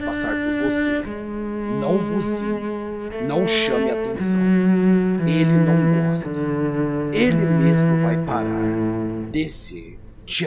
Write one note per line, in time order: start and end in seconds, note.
0.00 1.03 D4
1.04 3.11 G#3
3.11 4.14 A3
4.19 5.18 F#3
5.18 6.22 E3
6.24 7.26 D3
7.26 8.27 E3
8.27 9.31 A2